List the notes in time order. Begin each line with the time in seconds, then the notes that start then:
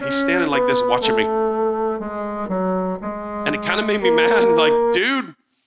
0.00 C#4
0.51 B3
1.00 A3
2.00 G#3
2.48 F#3
3.01 G#3
4.01 A#3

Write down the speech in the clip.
He's standing like this watching me. And it kind of made me mad. Like, dude,